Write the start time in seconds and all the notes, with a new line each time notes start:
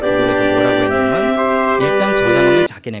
0.00 B3 D4 G4 D5
0.89 C4 E5
1.35 G4 C5
1.78 G3 B4 D5
2.24 F4